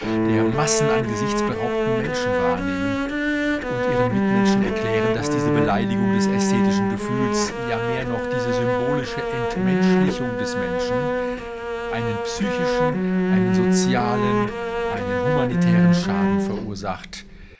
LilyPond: \new Staff \with { instrumentName = "cello" } { \time 4/4 \tempo 4 = 116 a,4 a4 gis4 a4 | b4 cis'4 d'4 b4 | g4 a4 d4 g4~ | g4. gis4 ais4 b8~ |
b4. ais4 fis4 b8~ | b2 ais2 | b4 fis2 gis4 | ais4 b4 f4 g4 | }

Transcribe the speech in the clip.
der Massen an gesichtsberaubten Menschen wahrnehmen und ihren Mitmenschen erklären, dass diese Beleidigung des ästhetischen Gefühls, ja mehr noch diese symbolische Entmenschlichung des Menschen, einen psychischen, einen sozialen, einen humanitären Schaden verursacht,